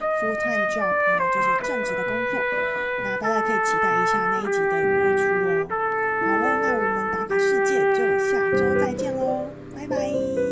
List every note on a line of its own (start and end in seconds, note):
0.00 0.80 D#5
0.80 1.19 D5
1.19 1.60 C5
1.61 3.22 B4
3.22 4.44 A4
4.45 5.67 G4
5.70 7.29 A4
7.29 8.92 G4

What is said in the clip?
full time job 呢？就是正职的工作。那大家可以期待一下那一集的播出哦。好喽，那我们打卡世界就下周再见喽，拜拜，